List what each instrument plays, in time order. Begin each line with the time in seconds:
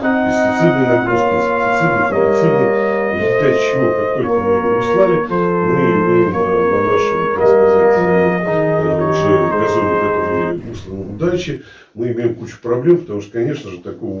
0.00 tuba C4, trombone D#4, horn D#5, trumpet F#5
1.05 tuba A#3, trombone F4, horn C#5, trumpet F5
2.10 tuba G3, trombone A#3, trumpet D#5
3.18 tuba A3, trombone F4, horn C5
4.23 tuba A#3, horn A#4, trumpet C#5
5.27 tuba F3, horn A4, trumpet C5
6.32 tuba A#3, horn A#4, trumpet C#5
6.87 tuba G#3
7.34 trombone A#3, trumpet D#5
7.42 tuba G3
7.95 tuba F3
8.43 tuba D#3, trombone D#4, horn G#4
8.97 horn G4, trumpet C#5
9.50 tuba G#3, horn G#4, trumpet C5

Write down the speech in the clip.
пестицидной нагрузке, инсектицидной, фунгицидной. В результате чего, как только мы его услали, мы имеем а, на нашем, так сказать, э, а, уже газоне, который услан удачи, мы имеем кучу проблем, потому что, конечно же, такого